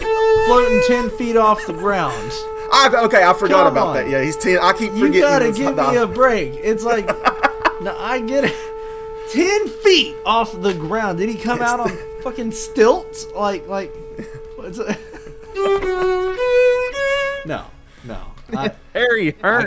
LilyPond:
\new Staff \with { instrumentName = "violin" } { \time 4/4 \tempo 4 = 110 a'4 b'4 a'2~ | a'1~ | a'1~ | a'1~ |
a'1~ | a'1~ | a'1~ | a'8 g'8 fis'4 b'4 cis''4 | }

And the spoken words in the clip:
floating ten feet off the ground. I, okay, I forgot Come about on. that. Yeah, he's ten. I keep forgetting. You gotta give not- me a break. It's like, no, I get it. Ten feet off the ground. Did he come It's out the- on fucking stilts? Like, like, what's it? no, no. I, Harry hurt.